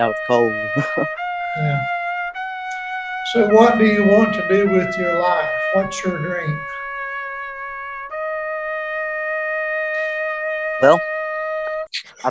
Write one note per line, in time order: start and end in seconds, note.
0.00 1.15 D#5
1.16 2.32 F5
2.34 3.49 F#5
3.49 4.65 D#5
4.65 5.22 E5
5.22 5.80 D#5
5.81 8.10 C#5
8.10 11.85 D#5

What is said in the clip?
out of the cold. Yeah. So what do you want to do with your life? What's your dream? Well, I